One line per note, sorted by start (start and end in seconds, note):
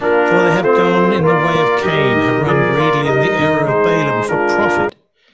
0.00 0.61 A#3
0.00 0.61 D4
0.00 1.22 F4
0.00 0.63 A#4
0.61 1.19 A3
0.61 1.22 C4
0.61 1.24 C5
1.19 1.80 A#3
1.19 1.81 F4
1.19 3.66 A#4
1.25 1.85 D5
1.81 2.12 G3
1.81 2.42 G4
1.81 2.46 D#5
2.12 2.43 D#3
2.45 2.76 F3
2.45 2.76 G#4
2.45 3.04 D5
2.76 3.07 A#3
2.76 3.06 F4
3.04 3.38 G3
3.04 4.28 D#4
3.04 3.65 D#5
3.38 3.64 D#3
3.64 4.56 G#3
3.64 4.27 G#4
3.64 4.28 C5
4.28 4.89 D4
4.28 4.89 F4
4.28 4.89 A#4
4.61 4.76 A#3
4.76 4.89 G#3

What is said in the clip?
for they have gone in the way of Cain, have run greedily in the error of Balaam for profit,